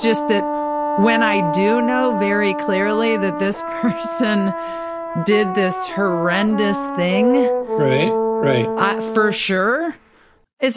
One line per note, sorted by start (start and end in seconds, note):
0.00 3.53 D4
3.54 5.30 E4
5.30 5.89 F#4
5.89 6.48 E4
6.48 7.07 C#4
7.07 7.64 B3
7.64 9.41 A3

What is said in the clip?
just that when I do know very clearly that this person did this horrendous thing. Right, right. I, for sure. It's